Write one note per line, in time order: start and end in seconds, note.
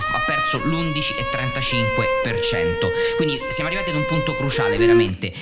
0.00 0.56 D#5
0.58 1.69 C#5
1.69 2.25 C5
2.29 3.40 A#4
3.40 4.52 C5
4.54 4.77 A#4
4.77 5.05 F4